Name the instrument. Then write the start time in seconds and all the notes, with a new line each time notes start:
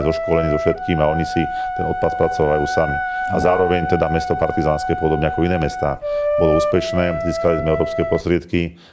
flute
0.00 E5
0.74 F#5
6.01 D5
6.72 E5